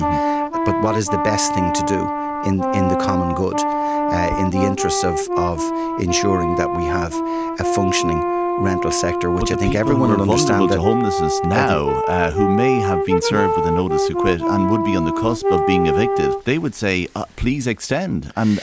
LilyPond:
\new Staff \with { instrumentName = "saxophone" } { \time 4/4 \tempo 4 = 117 d'4 e'4 d'2~ | d'4 c'4.~ c'16 d'4~ d'16~ | d'8. c'8 g'4 f'8 e'4 f'16~ | f'4.~ f'16 e'4 f'4~ f'16~ |
f'2. e'4 | f'4 g'2 a'4 | g'4. a'16 ais'16 a'4 g'8 f'8 | e'2 g'2 | }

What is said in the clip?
Mm-hmm. But what is the best thing to do in in the common good, uh, in the interest of of ensuring that we have a functioning rental sector, which I think everyone will understand. to homelessness now, uh, who may have been served with a notice to quit and would be on the cusp of being evicted, they would say, uh, "Please extend and,